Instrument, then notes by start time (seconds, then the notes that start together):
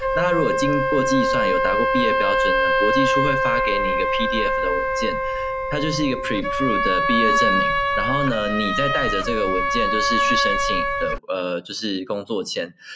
oboe
0.00 C5
6.42 C#5
8.30 D#5
9.25 C#5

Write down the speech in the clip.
那他如果经过计算有达过毕业标准呢，国际处会发给你一个 PDF 的文件。它就是一个 pre-prove 的毕业证明，然后呢，你再带着这个文件，就是去申请的，呃，就是工作签。